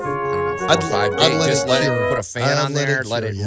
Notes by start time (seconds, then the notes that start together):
0.00 C#3 F4 G#4 C#5
0.58 F#3 F#4 A#4
0.88 G#3 B4
1.11 A#3 C#4 C#5 F#5
1.67 B3 D#4 B4 D#5
1.98 E4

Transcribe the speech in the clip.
I don't know 4 I'd or five days. Just it let it put a fan I'd on let it there, let it yeah.